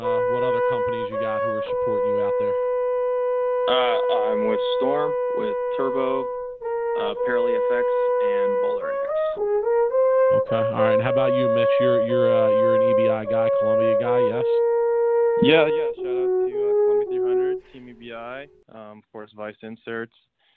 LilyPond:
\new Staff \with { instrumentName = "horn" } { \time 4/4 \tempo 4 = 109 b'2 cis''4 b'4~ | b'1~ | b'1 | ais'4 b'2. |
cis''8 dis''8 gis'8 ais'8 c''4 cis''8 c''8 | cis''2 c''2 | cis''4. b'8 ais'2~ | ais'4 fis'4 gis'4 fis'4 | }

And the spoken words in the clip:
Uh, what other companies you got who are supporting you out there? Uh, I'm with Storm, with Turbo, uh, Parallel FX, and Bowler X. Okay. All right. And how about you, Mitch? You're you're uh, you're an EBI guy, Columbia guy, yes? Yeah, yeah. Shout out to uh, Columbia 300, Team EBI, um, of course, Vise Inserts.